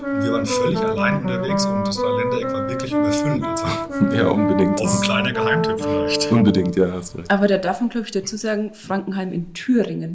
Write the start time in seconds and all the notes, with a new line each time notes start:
0.00 C#4
0.46 B3
0.73 A3
0.95 G3
1.23 F#3
1.47 G3
1.94 B3
2.40 C4
2.89 D4
3.41 E4
3.88 C#4
4.34 D4
4.82 G3
5.32 A3
5.77 D3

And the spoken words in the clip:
Und wir waren völlig allein unterwegs und das Dreiländereck war wirklich überfüllt. Also ja, unbedingt. Auch ein kleiner Geheimtipp vielleicht. Unbedingt, ja. Aber da darf man, glaube ich, dazu sagen, Frankenheim in Thüringen.